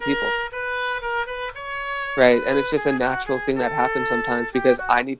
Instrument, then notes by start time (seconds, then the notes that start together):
oboe
0.00 A#4
0.52 B4
1.01 A#4
1.26 B4
1.54 C#5
2.31 B4
2.75 G#4
3.00 F#4
3.25 G#4
3.55 A4
4.53 G4
4.78 F#4